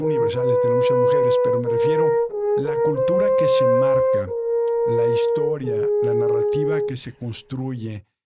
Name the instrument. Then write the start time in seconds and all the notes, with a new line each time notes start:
horn
0.00 A#4
0.33 B4
1.63 A#4
2.30 G#4
2.65 A#4
2.94 C5
4.27 A#4
5.63 G#4